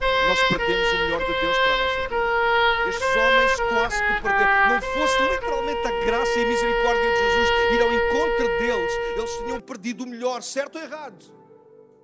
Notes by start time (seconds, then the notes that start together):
0.00 C5
0.58 A#4
1.18 C5
2.10 A#4
3.00 C5
3.57 A#4
3.89 G#4
4.24 G4
4.81 C5
5.41 A#4